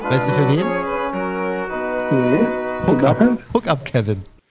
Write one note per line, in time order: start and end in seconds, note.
0.00 0.28 G#3
0.00 0.56 D4
0.00 0.26 F4
0.00 0.57 B4
0.26 0.56 F#3
0.26 0.54 F#4
0.55 0.84 F3
0.55 1.69 C#4
0.55 1.12 G#4
0.55 0.84 C#5
0.84 1.12 C#3
0.84 1.12 B4
1.12 1.69 F#3
1.12 3.39 F#4
1.12 1.69 A#4
1.69 3.39 B2
1.69 3.38 D#4
1.69 3.38 B4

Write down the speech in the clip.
Weißt du für wen? Nee. Hook up? Hook up Kevin.